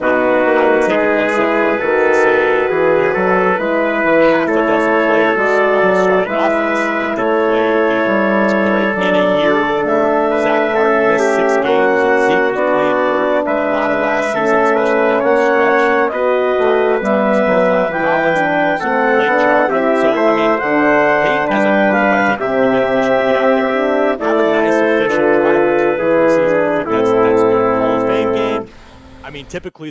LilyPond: <<
  \new Staff \with { instrumentName = "clarinet" } { \time 4/4 \tempo 4 = 67 b'1~ | b'4 cis''4 d''4 e''4 | cis''2 d''4 e''4~ | e''4 fis''4 d''4 e''4~ |
e''4 fis''4 dis''4 e''4 | g''4 fis''4 e''4 fis''4 | g''8 f''8 e''2 d''8 c''8 | b'2 a'2 | }
  \new Staff \with { instrumentName = "trumpet" } { \time 4/4 fis'4 gis'4 a'4 gis'8 a'8 | b'4 a'2 b'4 | a'2.~ a'8 b'8 | a'8 g'8 fis'2 b'4 |
a'8 b'8 cis''4 b'2~ | b'4 a'4 g'8 c''4. | b'4 g'2 a'4~ | a'4 gis'4 e'2 | }
  \new Staff \with { instrumentName = "horn" } { \time 4/4 dis'4. e'8 fis'2 | e'2 fis'4 e'4~ | e'2 d'2 | cis'2 d'2 |
cis'2 fis'4 b4 | e'8 d'8 c'8 d'8 e'4 d'4~ | d'4 c'4. d'8 e'4 | f'4 e'8 d'8 c'2 | }
  \new Staff \with { instrumentName = "bassoon" } { \time 4/4 b8 ais8 gis4 dis4 e8 fis8 | gis8 e8 a4 gis8 fis8 gis4 | a4 g4 fis8 d8 a4~ | a4 ais4 b4 gis4 |
a4 ais4 b8 a8 g8 fis8 | e4 a8 b8 c'8 a8 d4 | g4 c4 c'4 a4 | d4 e4 a,2 | }
>>